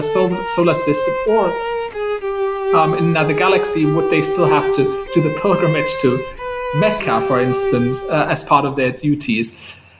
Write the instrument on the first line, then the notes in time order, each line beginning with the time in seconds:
violin
0.00 A4
0.30 A#4
0.64 C5
1.27 A#4
1.93 G#4
2.21 G4
3.18 G#4
3.82 G4
5.06 C5
6.37 B4
7.02 G4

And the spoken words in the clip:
sol- solar system or um, in another galaxy, would they still have to do the pilgrimage to Mecca, for instance, uh, as part of their duties?